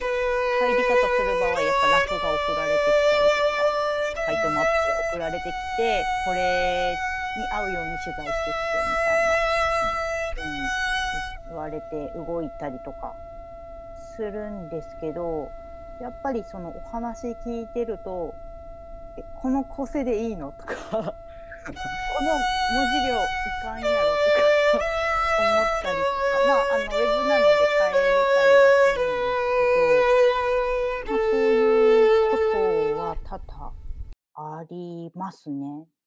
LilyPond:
\new Staff \with { instrumentName = "violin" } { \time 4/4 \tempo 4 = 58 b'4. cis''8 d''2 | e''4 fis''2. | e''2 fis''4 e''4~ | e''1~ |
e''1~ | e''4 fis''2 d''4 | e''4 cis''4 d''4 cis''4 | b'2 a'2 | }